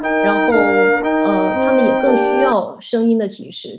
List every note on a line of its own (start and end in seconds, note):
0.00 0.50 D#4
0.00 0.51 D#4
0.00 1.52 A#4
0.00 0.51 G5
0.51 1.01 A#3
0.51 1.02 D4
0.51 1.02 F5
1.02 1.52 D#4
1.02 2.04 D#4
1.02 2.53 G5
1.52 2.03 C4
1.52 2.02 C5
2.02 2.53 A#3
2.02 2.53 D4
2.02 2.53 G4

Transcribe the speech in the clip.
然后呃他们也更需要声音的提示。